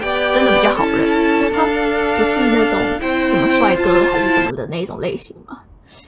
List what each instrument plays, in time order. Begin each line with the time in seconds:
0.00 cello B3, viola G4, violin D5 G5
0.75 cello C#4, viola E4, violin A4 A5
1.50 cello D4, viola D4, violin F5
2.99 cello C4, viola E4, violin C5 G5
3.74 cello F4, viola F4, violin A5
4.13 viola E4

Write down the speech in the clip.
真的比较好认，因为他不是那种什么帅哥还是什么的那种类型嘛。